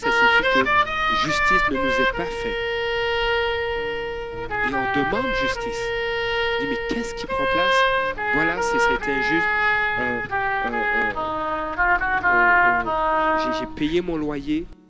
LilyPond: \new Staff \with { instrumentName = "oboe" } { \time 4/4 \tempo 4 = 140 ais'4 c''8 d''8 dis''4 d''4 | c''4 ais'2.~ | ais'2~ ais'8 gis'8 g'4 | c''4 ais'2.~ |
ais'4 c''2 gis'4 | ais'4 gis'2. | g'4 gis'4 dis'4. f'8 | fis'8 f'4. dis'2 | }